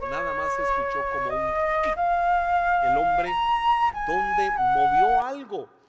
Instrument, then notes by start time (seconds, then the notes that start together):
flute
0.00 C#5
1.30 D#5
1.95 F5
3.25 A#5
3.93 G#5
4.56 F#5